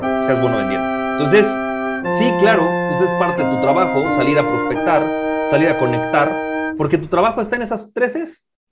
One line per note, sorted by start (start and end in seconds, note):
0.00 2.02 C4
0.00 2.03 G4
0.00 2.03 E5
0.00 2.04 G5
2.02 3.37 F3
2.02 3.37 F4
2.02 4.05 C5
2.02 3.37 A5
3.37 4.04 C4
3.37 4.04 D#4
3.37 4.72 F5
4.04 4.73 D4
4.04 4.71 F4
4.04 6.76 A#4
4.73 6.76 D#4
4.73 6.76 G5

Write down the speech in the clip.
seas bueno vendiendo. Entonces, sí, claro, pues es parte de tu trabajo salir a prospectar, salir a conectar, porque tu trabajo está en esas tres es.